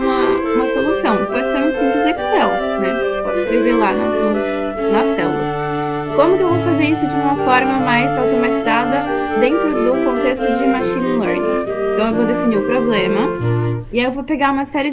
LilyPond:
<<
  \new Staff \with { instrumentName = "flute" } { \time 4/4 \tempo 4 = 139 c''2 d''4 e''4 | f''4 g''8 f''8 e''4 d''4 | c''4 d''4 e''2 | fis''2 e''2 |
fis''4 g''4 f''4 e''4 | f''4 g''4 d''4 e''4 | f''4 c''4 d''4 dis''4 | d''4 c''2 ais'4 | }
  \new Staff \with { instrumentName = "clarinet" } { \time 4/4 g'4 a'8 c''4 b'8 c''4~ | c''4 d''4. c''4 b'8~ | b'8 a'16 g'16 fis'4 b'4 a'4~ | a'1~ |
a'4 ais'4 a'2~ | a'4 g'8 a'8 ais'8 a'8 g'4 | c''8 ais'8 a'8 g'8 f'4 g'4 | d'4 g'4 f'2 | }
  \new Staff \with { instrumentName = "viola" } { \time 4/4 e'2 g'2 | a'4 g'2~ g'8. f'16 | e'4 d'2 cis'4 | d'2. cis'4 |
d'2. cis'4 | d'2 g'8 f'8 e'8 d'8 | c'4 f'8 dis'8 d'8 c'8 ais4~ | ais2 a4 d'4 | }
  \new Staff \with { instrumentName = "tuba" } { \time 4/4 c'8 b8 a4 g4 c'4 | b8 a8 b4 c'4 g4 | a4 b8 a8 g4 a4 | d2 a4 a,4 |
d4 g4 d4 a4 | d'8 c'8 ais8 a8 g4 c'8 ais8 | a8 g8 f4 ais8 a8 g4 | f4 dis4 f4 ais,4 | }
>>